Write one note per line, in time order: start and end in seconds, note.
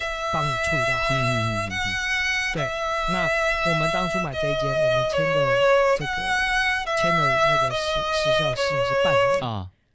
0.00 1.69 E5
1.69 2.55 F#5
2.57 4.29 E5
4.32 5.12 D#5
5.12 5.98 C#5
6.00 6.86 F#5
6.86 7.69 E5
7.69 8.55 D#5
8.56 9.41 C#5